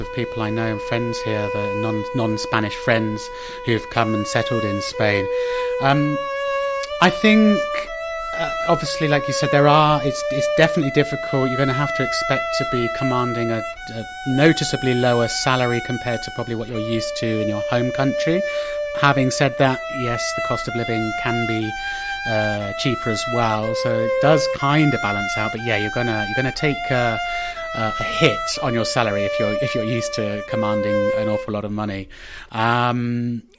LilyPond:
\new Staff \with { instrumentName = "violin" } { \time 4/4 \tempo 4 = 61 b'1 | cis''4 b'4 cis''4 d''4 | e''4 cis''4 d''4 e''4~ | e''2 fis''2~ |
fis''4 d''2. | e''4 f''4 g''4 e''4 | c''4 f''4 g''4 f''4 | e''4 d''2 c''4 | }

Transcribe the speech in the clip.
of people I know and friends here, the non non Spanish friends who've come and settled in Spain. Um, I think uh, obviously, like you said, there are. It's it's definitely difficult. You're going to have to expect to be commanding a, a, noticeably lower salary compared to probably what you're used to in your home country. Having said that, yes, the cost of living can be uh, cheaper as well, so it does kind of balance out. But yeah, you're gonna you're gonna take a, a hit on your salary if you're if you're used to commanding an awful lot of money. Um,